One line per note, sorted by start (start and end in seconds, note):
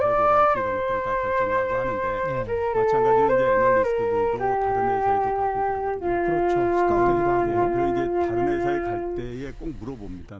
0.00 0.54 D5
0.54 2.45 C5
2.47 2.74 A#4
2.74 3.28 A4
3.29 3.83 C5
3.83 4.38 A#4
4.39 6.00 G4
6.00 9.28 F4